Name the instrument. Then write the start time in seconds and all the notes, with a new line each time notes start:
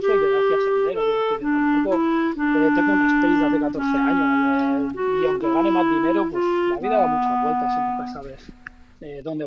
clarinet
0.00 G4
0.92 A4
1.40 D4
1.87 E4
2.35 D4
3.75 C#4
4.93 F#4
5.39 E4
6.31 F4
6.78 B3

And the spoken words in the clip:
soy de Dacia Sandero, quiero decir que tampoco eh, tengo una space de hace 14 años eh, y aunque gane más dinero pues la vida da muchas vueltas y nunca sabes dónde